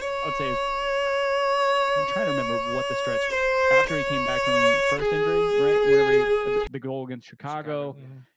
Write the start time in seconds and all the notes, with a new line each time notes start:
0.00 C#5
3.30 C5
3.87 C#5
4.99 G#4